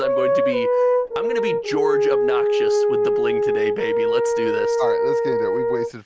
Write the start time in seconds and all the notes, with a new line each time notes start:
0.00 C#5
0.52 B4
1.10 A#4
1.63 G#4
3.77 A#4